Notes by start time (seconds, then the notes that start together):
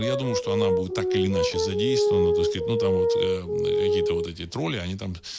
0.00 C#5
0.22 B4
0.44 A#4
0.88 F#4
1.30 B4
1.52 A4
1.70 G#4
2.57 A#4
3.45 G#4